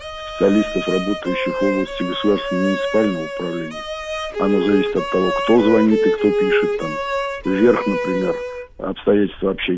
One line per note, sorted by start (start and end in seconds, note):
0.00 1.24 D#5
1.24 1.86 C5
1.86 3.70 C#5
3.70 4.32 D#5
4.34 4.95 G#4
4.96 5.57 C#5
5.57 5.88 B4
5.90 6.18 A4
6.18 6.79 G#4
6.79 7.41 C#5
7.43 8.67 B4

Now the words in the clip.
специалистов, работающих в области государственного муниципального управления оно зависит от того, кто звонит и кто пишет там. Вверх, например, обстоятельства вообще